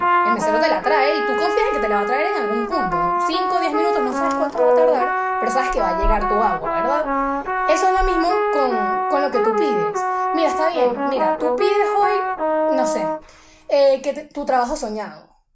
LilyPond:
\new Staff \with { instrumentName = "trombone" } { \time 4/4 \tempo 4 = 145 f'4 dis'4 gis'2~ | gis'2~ gis'8 fis'8 f'4 | fis'4 gis'4 cis'4 b4 | fis'2 e'4 fis'4 |
e'4 cis'4 fis'2 | gis'4 fis'4. gis'16 a'16 gis'4 | fis'2 b8 cis'8 dis'8 b8 | gis'4 fis'4 dis'2 | }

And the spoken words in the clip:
El mesero te la trae y tú confías en que te la va a traer en algún punto. 5 o 10 minutos, no sabes cuánto va a tardar, pero sabes que va a llegar tu agua, ¿verdad? Eso es lo mismo con, lo que tú pides. Mira, está bien, mira, tú pides hoy, no sé, eh, que tu trabajo soñado.